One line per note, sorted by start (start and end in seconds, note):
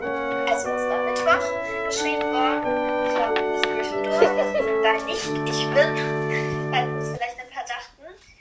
0.00 0.65 A#3
0.00 0.63 C#4
0.00 0.65 C#5
0.00 0.65 F#5
0.63 1.30 B3
0.63 1.29 F#4
0.63 1.62 B4
0.63 1.30 D5
1.31 1.96 C#4
1.31 1.96 E4
1.31 1.96 E5
1.65 2.62 A4
1.96 4.55 D4
1.96 2.62 D4
1.96 2.61 F#5
2.62 3.25 B3
2.62 3.26 B4
2.62 3.24 G5
3.24 3.90 A3
3.24 3.92 F#4
3.24 3.90 F#5
3.90 4.55 G3
3.90 4.56 B4
3.90 4.89 E5
4.55 5.23 A3
4.55 5.20 C#4
4.55 5.21 A4
4.90 7.17 D5
5.22 7.17 D3
5.22 7.17 A3
5.22 7.17 F#4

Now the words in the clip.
Also ist am Mittwoch geschrieben worden von Miss Gryffindor. Das bin da nicht ich bin. Falls es vielleicht ein paar dachten.